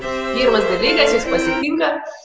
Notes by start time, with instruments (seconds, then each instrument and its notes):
0.00 cello C4, viola G4, violin C5 E5
0.39 cello A#3
0.80 cello A3, viola A4, violin F5
1.24 cello C4, viola E4, violin G5
1.44 violin A#4